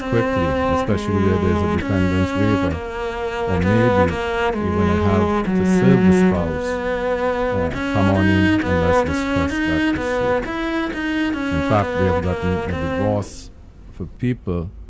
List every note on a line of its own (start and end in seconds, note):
0.00 0.88 C4
0.88 1.79 G#3
1.81 2.71 C#4
2.71 3.62 A#3
3.63 4.08 B3
4.09 4.53 A#3
4.53 5.44 G#3
5.45 6.35 F#3
6.35 7.71 B3
7.73 8.15 C#4
8.15 8.60 D#4
8.62 9.07 B3
9.07 9.50 C#4
9.50 9.95 D#4
9.96 10.42 B3
10.45 10.91 E4
10.93 11.33 D#4
11.33 11.79 C#4
11.79 12.23 B3
12.23 12.69 A#3
12.71 13.17 C4